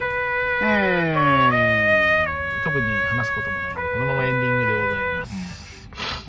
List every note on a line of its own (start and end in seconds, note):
0.00 1.09 B4
1.14 1.50 C#5
1.50 2.25 D#5
2.26 3.76 C#5
3.76 5.24 B4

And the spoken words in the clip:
えー、特に話すこともないので、このままエンディングでございます。